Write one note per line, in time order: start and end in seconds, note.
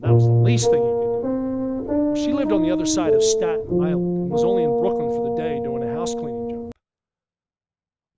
0.04 0.62 A#2
0.62 1.22 A#3
1.22 1.84 C4
1.88 2.45 D4
2.45 3.04 D#4
3.04 3.65 A3
3.70 4.30 F3
4.30 6.72 A#3